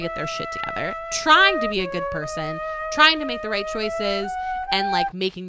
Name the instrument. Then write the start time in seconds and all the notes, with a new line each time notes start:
flute
0.00 E5
1.30 D#5
1.76 C#5
2.20 D#5
3.80 E5
4.22 F#5
4.66 G5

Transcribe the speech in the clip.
get their shit together, trying to be a good person, trying to make the right choices and like making